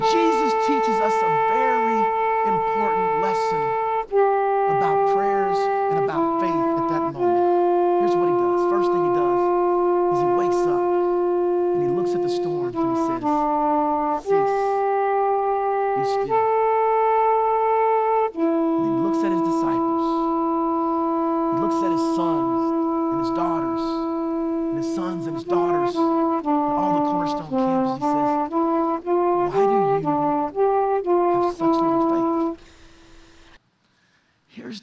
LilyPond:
\new Staff \with { instrumentName = "saxophone" } { \time 4/4 \tempo 4 = 59 a'1 | g'2 e'4 f'4~ | f'1~ | f'8 e'8 d'4 g'2 |
a'2 e'2~ | e'1~ | e'4 f'8 e'8 d'4 c'8 d'8 | e'8 f'8 g'8 d'8 g'8 f'8 e'4 | }